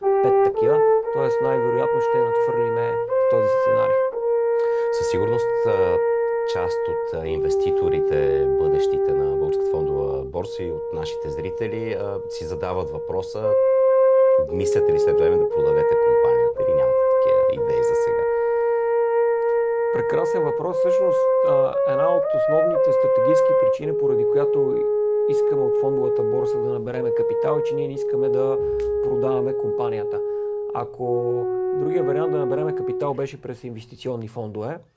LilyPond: \new Staff \with { instrumentName = "horn" } { \time 4/4 \tempo 4 = 58 g'8 a'8 ais'2 c''4 | ais'2. g'4~ | g'2 ais'2~ | ais'4 c''4 gis'4 ais'4 |
c''4 ais'2. | c''4 cis''8 dis''8 c''4 gis'4~ | gis'2 ais'4 gis'4~ | gis'2 fis'2 | }